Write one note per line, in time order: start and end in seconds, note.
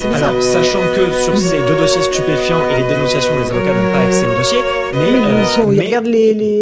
0.00 0.71 B2
0.00 5.64 F#4
0.00 1.39 B4
0.00 1.39 D#5
0.71 1.41 B3
1.39 2.12 A#3
1.39 2.45 C#5
1.39 2.11 C#5
2.11 2.83 B3
2.11 3.51 D#5
2.49 2.66 B4
2.67 2.79 A#4
2.79 3.53 B2
2.79 3.49 B4
3.51 4.23 F#3
3.51 4.22 A#4
3.51 4.92 C#5
4.24 4.93 A#3
4.24 4.93 C#5
4.92 5.64 B3
4.92 5.28 B4
4.92 5.63 D#5
5.29 5.64 A#4